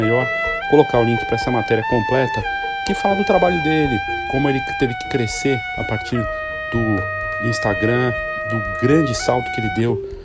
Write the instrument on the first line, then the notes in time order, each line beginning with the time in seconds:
trumpet
0.01 E5
0.60 G5
1.82 A5
2.43 G5
4.88 F#5
6.14 D#5
9.19 F#5